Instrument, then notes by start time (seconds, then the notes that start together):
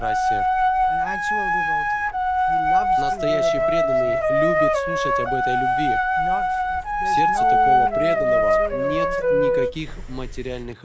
flute
0.00 F#5
1.05 G#5
2.11 F#5
3.17 E5
4.21 D#5
4.74 C#5
5.25 F#5
6.84 G#5
7.36 F#5
7.90 E5
8.15 D#5
8.69 C#5
9.20 B4